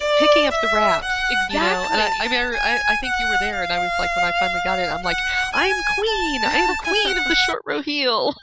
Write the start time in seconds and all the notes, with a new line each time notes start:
0.00 D5
0.50 E5
1.02 F#5
1.49 A5
2.52 G#5
3.02 F#5
3.52 F5
5.03 F#5
5.52 G#5
6.06 A5
6.84 G#5
7.07 F#5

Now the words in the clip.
picking up the wraps. Exactly. You know, and I, I mean, I, I think you were there, and I was like, when I finally got it, I'm like, I'm queen. I am queen of the short row heel.